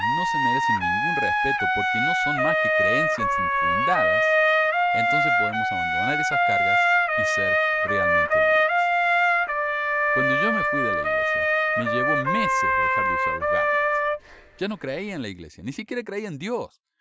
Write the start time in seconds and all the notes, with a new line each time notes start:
0.00 A#5
0.80 G#5
1.58 F#5
2.37 D#5
3.18 C#5
3.94 D#5
4.72 F5
5.52 F#5
6.31 F5
7.08 D#5
7.87 D5
8.29 D#5
8.68 F5
9.47 D5
11.03 D#5
11.84 D5
12.25 C5
13.40 D5